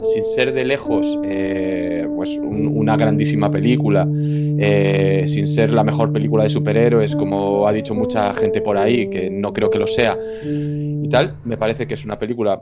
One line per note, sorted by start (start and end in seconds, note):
0.00 0.83 A3
0.84 2.51 D4
2.52 7.09 D3
7.09 7.50 D4
7.50 7.91 C#4
7.94 8.35 B3
8.35 8.74 A3
8.74 9.57 G3
9.59 10.42 A3
10.42 11.25 D3